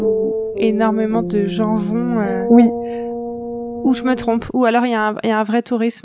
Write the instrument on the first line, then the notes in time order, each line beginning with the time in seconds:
tuba
0.00 A3
0.54 G3
1.12 F3
2.22 A#3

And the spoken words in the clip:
où énormément de gens vont. Oui. Ou je me trompe, ou alors il y, a un, y a un vrai tourisme.